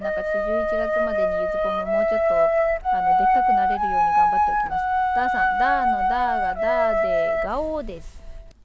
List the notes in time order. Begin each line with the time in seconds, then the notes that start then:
0.00 D#5
1.84 E5
2.81 F#5
3.74 G#5
4.68 F#5
6.55 E5